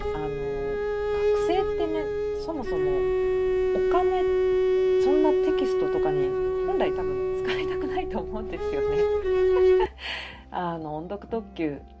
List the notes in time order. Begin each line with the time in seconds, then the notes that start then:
0.00 G#4
2.63 F#4
8.56 G#4
9.22 F#4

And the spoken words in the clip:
あの学生ってねそもそもお金そんなテキストとかに本来多分使いたくないと思うんですよね。あの音読特急